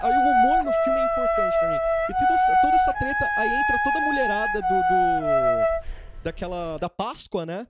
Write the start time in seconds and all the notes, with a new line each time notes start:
0.00 F#5
0.64 E5
2.09 F#5
2.93 G#5
4.59 F#5
5.20 E5